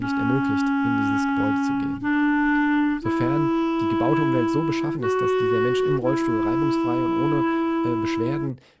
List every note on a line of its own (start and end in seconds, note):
0.00 2.00 C#4
2.00 3.00 D4
3.01 5.00 E4
5.00 6.00 F#4
6.01 8.50 E4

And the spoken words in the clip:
nicht ermöglicht, in dieses Gebäude zu gehen. Sofern die gebaute Umwelt so beschaffen ist, dass dieser Mensch im Rollstuhl reibungsfrei und ohne äh, Beschwerden